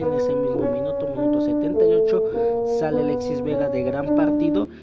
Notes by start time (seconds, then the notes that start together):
0.00 B3
0.60 C#4
1.16 D4
1.74 A3
2.34 A#3
2.91 B3
3.50 C#4
4.06 D4